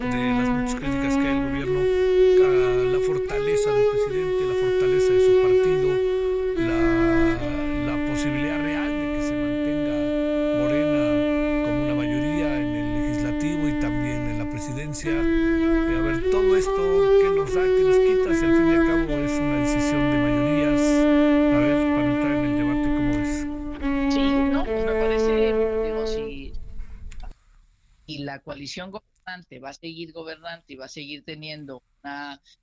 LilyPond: \new Staff \with { instrumentName = "viola" } { \time 4/4 \tempo 4 = 73 b4 cis'4 fis'2 | gis'4 fis'2. | e'4 d'2.~ | d'1~ |
d'2~ d'16 e'4. fis'16~ | fis'16 g'4 fis'4 e'4 d'8.~ | d'1~ | d'4 cis'4 a2 | }